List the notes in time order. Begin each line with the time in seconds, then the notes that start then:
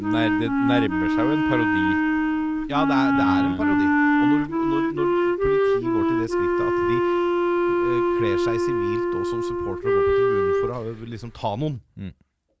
0.00 D#4
0.43 C#4
0.87 D#4
2.67 C#4
3.57 D4
4.48 E4
4.93 F4
5.37 G4
5.80 E4
6.27 F4
9.82 G4